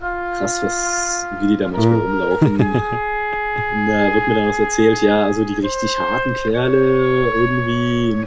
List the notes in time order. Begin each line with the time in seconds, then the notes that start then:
0.00 F4
1.72 A#4
2.59 G#4
5.62 C5
6.53 C#5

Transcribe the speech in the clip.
krass, was, wie die da manchmal Mhm. rumlaufen. Und da wird mir dann auch erzählt, ja, also die richtig harten Kerle irgendwie in